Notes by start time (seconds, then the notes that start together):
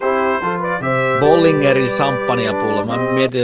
0.00 C4 E4 G4 C5
0.40 F3 F4 A4
0.59 B4 D5
0.79 C3 G4 C5 E5
1.23 G3 B4 D5
2.49 D4
2.87 C4 G4 D#5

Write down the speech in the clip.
Bollingerin samppaniapullo. Mä mietin,